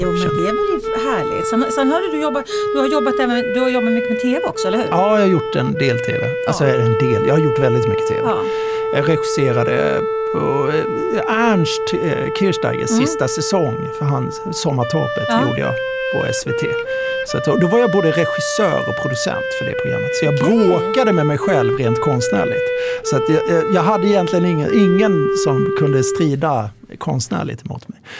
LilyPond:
\new Staff \with { instrumentName = "clarinet" } { \time 4/4 \tempo 4 = 73 gis'4 a'2 gis'4 | b'4. a'4. b'4 | a'1~ | a'1~ |
a'2 d''4 c''4 | ais'8 c''8 d''2~ d''8 c''8 | b'4 a'4 g'8 a'8 b'4 | a'2 g'2 | }